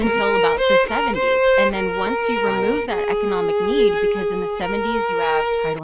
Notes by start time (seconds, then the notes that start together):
0.01 A#4
0.57 C5
0.87 A#4
1.14 C5
1.72 A#4
2.88 G#4
4.61 A#4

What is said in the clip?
until about the 70s. And then once you remove that economic need, because in the 70s you have Title